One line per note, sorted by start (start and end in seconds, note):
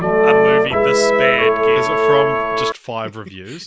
0.00 0.69 F#3
0.00 0.70 A3
0.00 0.68 A4
0.00 0.69 D5
0.71 1.39 G#3
0.71 2.72 E4
0.71 1.37 B4
0.71 1.38 E5
1.37 2.72 A3
1.37 2.72 A4
1.37 2.72 C#5